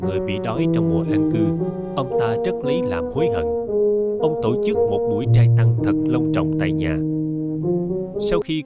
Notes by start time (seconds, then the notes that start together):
0.01 F#3
0.55 E3
1.05 D#3
1.31 E3
1.58 F#3
2.10 A#3
2.62 B3
3.17 A#3
3.67 G#3
4.19 A#3
4.47 G#3
4.74 A#3
5.24 A#2
5.77 D#3
7.63 F3
7.88 F#3
8.14 G#3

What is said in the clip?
người bị đói trong mùa an cư ông ta rất lấy làm hối hận. Ông tổ chức một buổi trai tăng thật long trọng tại nhà. Sau khi